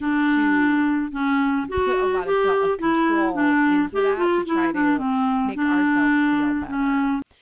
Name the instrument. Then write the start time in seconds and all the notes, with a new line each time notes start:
clarinet
0.00 D4
1.11 C#4
1.68 F#4
2.24 G4
2.78 E4
3.33 D4
3.92 G4
4.16 F4
4.45 E4
4.73 D4
4.98 C4
5.54 D4
6.67 C#4